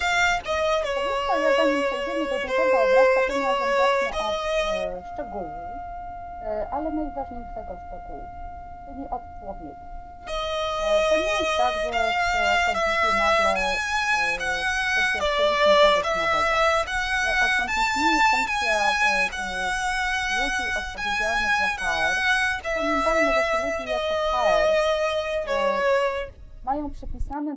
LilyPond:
\new Staff \with { instrumentName = "violin" } { \time 4/4 \tempo 4 = 73 f''8 dis''8 cis''2 c''4 | cis''4 dis''4 f''2~ | f''1~ | f''8 dis''2 f''4 e''8~ |
e''8 gis''4 fis''4 d''4 e''8~ | e''8 fis''4 a''4 gis''4 fis''8~ | fis''4. gis''4 fis''4 e''8~ | e''4 dis''2 cis''4 | }